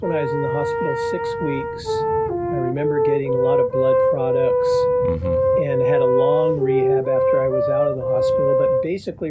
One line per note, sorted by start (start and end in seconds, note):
0.02 1.85 A#4
1.85 2.29 A4
2.29 2.75 F4
2.76 3.22 A4
3.25 3.69 B4
3.69 4.15 C5
4.15 5.19 B4
5.21 5.66 C5
5.66 6.57 B4
6.57 7.03 G4
7.03 7.49 C5
7.50 7.96 D5
7.99 8.87 C5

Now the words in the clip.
when I was in the hospital six weeks. I remember getting a lot of blood products mm-hmm. and had a long rehab after I was out of the hospital, but basically